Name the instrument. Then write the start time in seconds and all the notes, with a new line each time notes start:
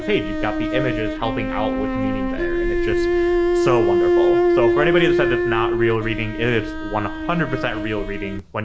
viola
0.00 D#4
1.20 C4
2.38 F4
5.99 D#4